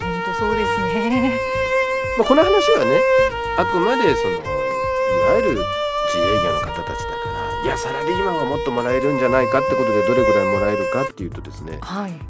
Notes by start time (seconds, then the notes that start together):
0.00 A#4
1.10 C5
2.23 D5
2.79 C5
3.29 A#4
4.44 C5
5.55 D5
6.67 A#4
8.87 C5